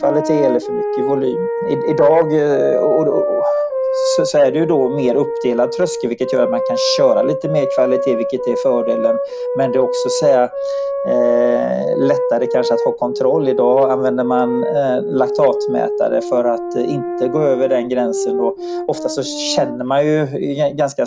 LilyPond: \new Staff \with { instrumentName = "horn" } { \time 4/4 \tempo 4 = 97 dis'4 gis'4 ais'2 | dis''4 d''4 c''4 ais'4~ | ais'2 c''2 | cis''4. b'8 cis''4 b'4~ |
b'4 cis''2 b'4 | ais'4 gis'2 ais'4 | gis'2 f'2~ | f'4 g'4 f'8 dis'8 d'4 | }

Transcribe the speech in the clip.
kvalitet eller för mycket volym. I, idag, och, och, så, så är det ju då mer uppdelad tröskel vilket gör att man kan köra lite mer kvalitet vilket är fördelen. Men det är också säga Eh, lättare kanske att ha kontroll. Idag använder man eh, laktatmätare för att eh, inte gå över den gränsen. Och ofta så känner man ju ganska